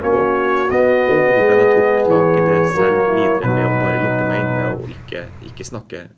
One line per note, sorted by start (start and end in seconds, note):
0.00 0.70 A#3
0.00 0.68 C#4
0.00 1.35 F#4
0.00 0.70 C#5
0.70 1.38 B3
0.70 2.73 B3
0.70 2.06 D#5
1.35 2.05 G#3
1.35 2.72 G#4
2.05 2.73 E3
2.05 3.42 C#5
2.73 3.43 F#3
2.73 3.41 A#3
2.73 3.07 F#4
3.07 3.41 E4
3.42 4.79 B2
3.42 4.81 F#3
3.42 4.80 D#4
3.42 4.78 B4